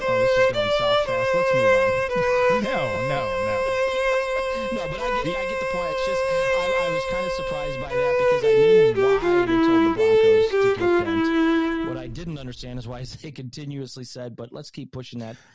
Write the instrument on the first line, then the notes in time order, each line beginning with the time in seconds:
violin
0.00 C5
0.54 D5
1.06 C5
2.09 B4
2.62 C5
4.99 B4
5.24 C5
7.89 B4
8.41 A4
8.94 G4
9.22 F4
9.46 E4
9.97 A4
10.50 G4
10.79 F4
11.05 E4